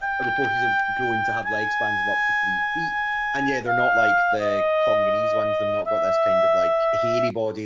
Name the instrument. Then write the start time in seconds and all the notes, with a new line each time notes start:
clarinet
0.00 G5
1.43 G#5
3.65 F5
4.38 D#5
5.84 E5